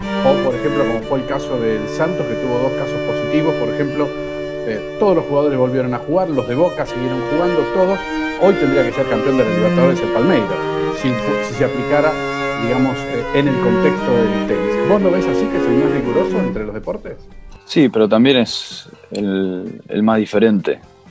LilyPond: <<
  \new Staff \with { instrumentName = "violin" } { \time 4/4 \tempo 4 = 116 d''4 cis''4 d''2~ | d''1~ | d''1~ | d''16 dis''4 d''2 g''8.~ |
g''16 f''4 dis''2 d''8.~ | d''16 dis''2 f''4.~ f''16~ | f''2 cis''4 dis''4 | b'4 ais'4 gis'4 ais'8 b'8 | }
  \new Staff \with { instrumentName = "violin" } { \time 4/4 ais'4 a'2.~ | a'1~ | a'1~ | a'4~ a'16 ais'2~ ais'8.~ |
ais'4~ ais'16 c''2 ais'8.~ | ais'4~ ais'16 c''4 cis''4.~ cis''16~ | cis''4. b'8 ais'2 | gis'4 cis'2. | }
  \new Staff \with { instrumentName = "viola" } { \time 4/4 g'8 f'8 e'4 fis'2~ | fis'1~ | fis'1~ | fis'4~ fis'16 f'2 dis'8.~ |
dis'16 f'4 g'4 f'4.~ f'16~ | f'16 g'4 gis'2~ gis'8.~ | gis'2 fis'4 dis'4~ | dis'8 f'8 fis'4 f'4 fis'4 | }
  \new Staff \with { instrumentName = "cello" } { \time 4/4 g4 a4 d2~ | d1~ | d1~ | d4~ d16 ais2 dis'8.~ |
dis'16 d'4 c'4 f4 ais8.~ | ais16 dis4 gis4 cis4.~ cis16~ | cis2 fis4 g4 | gis4 ais4 b8 ais8 gis8 fis8 | }
>>